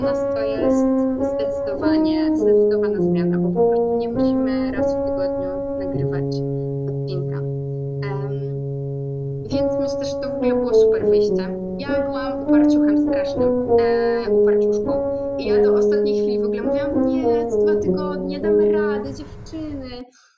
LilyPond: \new Staff \with { instrumentName = "tuba" } { \time 4/4 \tempo 4 = 101 cis'4 c'4 cis'4 dis'4 | gis4 f4 ais4 c'4 | cis'2 cis2~ | cis1 |
cis'4. b8 a8 gis8 fis4 | cis'4 d'4 cis'8 b8 ais4 | gis4 cis'4 gis2 | cis'8 c'8 ais8 gis8 fis4 gis4 | }